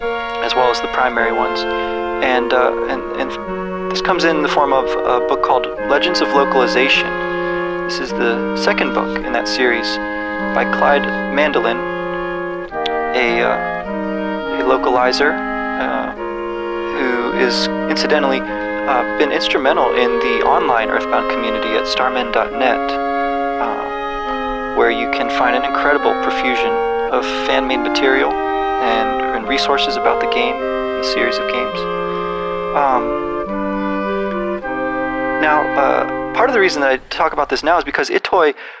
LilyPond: <<
  \new Staff \with { instrumentName = "flute" } { \time 4/4 \tempo 4 = 52 f''2 cis''2 | dis''4 c''4 cis''4 ais'4 | c''2 cis''4 dis''4~ | dis''2 cis''4 dis''4 |
c''4 ais'8 gis'8 dis''4. f''8~ | f''8 gis''4 f''4 g''4 gis''8~ | gis''8 g''4 f''4 dis''4 d''8~ | d''2 c''2 | }
  \new Staff \with { instrumentName = "oboe" } { \time 4/4 cis''4 c''4 ais'2~ | ais'4 gis'2 ais'4 | gis'2. g'8 gis'8 | ais'4 gis'4 ais'2 |
gis'4 cis''4 c''4. cis''8~ | cis''8 dis''4 cis''2 dis''8 | f''8 dis''4 c''2~ c''8~ | c''4 b'4 g'2 | }
  \new Staff \with { instrumentName = "clarinet" } { \time 4/4 ais'4 f'2 fis'4~ | fis'4 dis'4 f'4 dis'4~ | dis'2 f'4 ais4 | dis'8 cis'8 c'4 f'4 dis'4~ |
dis'4 g'4 gis'2~ | gis'2~ gis'8 ais'4 gis'8 | f'8 g'4 gis'4 g'4 gis'8~ | gis'8 f'8 d'8 g'16 f'16 dis'2 | }
  \new Staff \with { instrumentName = "bassoon" } { \time 4/4 ais4 a4 ais8 gis8 fis8 f8 | dis4 gis8 fis8 f4 g4 | gis4 g4 f4 dis8 f8 | g8 dis8 gis2 g4 |
gis4 ais4 c'4 gis8 cis'8~ | cis'4 c'8 cis'4 c'8 ais8 c'8 | d'8 dis'8 c'8 gis8 ais8 c'8 gis8 f8~ | f8 d8 g4 c2 | }
>>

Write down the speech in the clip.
as well as the primary ones, and uh, and and this comes in the form of a book called Legends of Localization. This is the second book in that series by Clyde Mandelin, a, uh, a localizer uh, who is incidentally uh, been instrumental in the online Earthbound community at starmen.net, uh, where you can find an incredible profusion of fan made material and, and resources about the game the series of games. Um, now, uh, part of the reason that I talk about this now is because Itoi